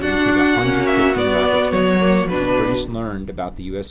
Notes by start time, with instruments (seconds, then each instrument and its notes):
0.00 cello D4, viola D4, violin F#4 F#5
0.58 cello A#3, viola C#4
0.86 violin E5
1.13 viola B3, cello B3, violin D5
1.71 cello F#3, violin C#5
2.00 viola A#3
2.28 cello B2, viola D4, violin B4